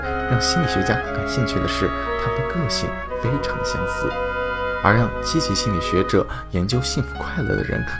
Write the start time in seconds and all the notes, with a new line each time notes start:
0.00 C4 G#4 D#5 F#5
1.01 C#4 C#5 E5
2.04 A#3 F#4
2.54 F#3
3.07 B3 B4 D#5
5.11 B2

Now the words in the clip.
让心理学家更感兴趣的是，他们的个性非常的相似。而让积极心理学者研究幸福快乐的人